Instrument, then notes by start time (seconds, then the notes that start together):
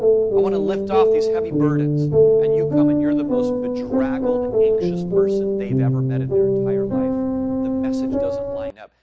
tuba
0.00 A3
0.30 G3
0.90 A3
1.51 D3
2.11 A3
2.70 D4
3.29 B3
3.91 C4
4.22 B3
4.52 A3
4.80 F3
5.11 G3
5.69 C3
6.29 G3
6.90 C4
8.12 C#4